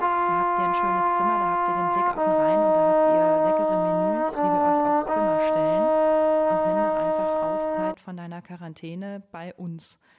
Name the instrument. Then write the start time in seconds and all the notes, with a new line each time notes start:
trombone
0.00 F4
2.15 D#4
4.33 D4
5.07 D#4